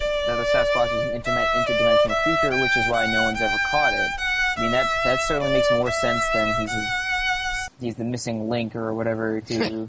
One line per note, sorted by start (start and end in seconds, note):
0.00 1.22 D5
1.25 1.66 E5
1.66 2.08 D5
2.09 2.50 E5
2.50 2.92 G5
2.93 3.34 F#5
3.34 4.17 G5
4.17 4.56 F#5
4.56 5.39 E5
5.41 5.82 D5
5.85 6.66 E5
6.66 7.68 F#5